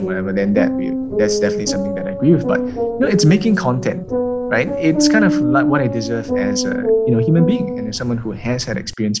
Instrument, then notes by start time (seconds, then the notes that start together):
tuba
0.00 F#3
0.54 C4
1.11 G#3
1.66 C#4
2.43 B3
2.76 A#3
3.01 G#3
3.26 F#3
4.10 B3
4.66 C#4
4.94 D4
5.72 C#4
6.28 B3
6.83 A3
7.36 B3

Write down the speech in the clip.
or whatever, then that that's definitely something that I agree with. But, you know, it's making content right? It's kind of like what I deserve as a you know human being and as someone who has had experience